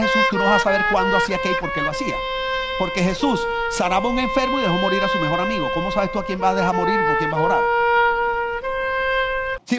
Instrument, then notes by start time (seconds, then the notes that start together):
oboe
0.00 C5
0.33 A#4
0.66 G#4
0.96 A#4
1.29 C5
1.62 C#5
1.91 C5
3.19 A#4
3.83 C5
6.38 A#4
6.71 A4
7.34 A#4
8.62 C5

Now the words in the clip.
Jesús, tú no vas a saber cuándo hacía qué y por qué lo hacía. Porque Jesús sanaba a un enfermo y dejó morir a su mejor amigo. ¿Cómo sabes tú a quién vas a dejar morir y por quién vas a orar? Si